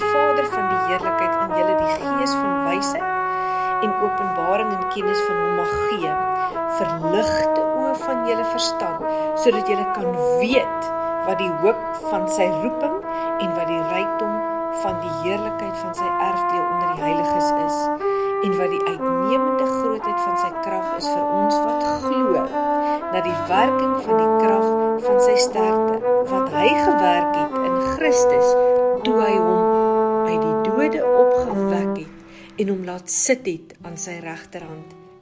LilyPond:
\new Staff \with { instrumentName = "trombone" } { \time 4/4 \tempo 4 = 60 gis'8 fis'8 e'8 dis'8 cis'4 fis'4~ | fis'4 gis'4 fis'8 e'8 dis'4 | e'4 dis'8 fis'8 b8 e'4. | dis'4 e'2. |
f'4 d'4 g'4 c'4 | f'8 e'8 d'4 c'8 d'8 e'8 c'8 | a4 b8 a8 b16 c'16 d'4 c'8 | b4 a2 b8 g8 | }